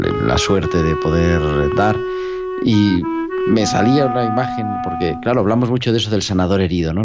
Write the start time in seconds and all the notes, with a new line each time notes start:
0.00 G#4
0.60 F#4
2.68 D#4
2.99 E4
3.28 F#4
3.56 B3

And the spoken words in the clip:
la suerte de poder dar y me salía una imagen, porque claro, hablamos mucho de eso del sanador herido, ¿no?